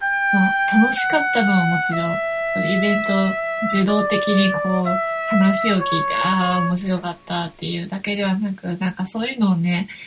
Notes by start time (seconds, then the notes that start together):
0.00 G5
0.95 F#5
1.92 E5
3.87 D5
4.84 E5
5.79 C#5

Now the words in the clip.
まあ楽しかったのはもちろん、そのイベント受動的にこう話を聞いて、ああ、面白かったっていうだけではなく、なんかそういうのをね、